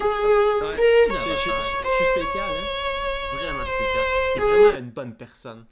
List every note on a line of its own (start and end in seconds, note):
0.00 0.73 G#4
0.77 1.09 A#4
1.09 1.83 C#5
1.84 2.20 C5
2.21 3.66 C#5
3.66 4.38 C5
4.38 4.74 G#4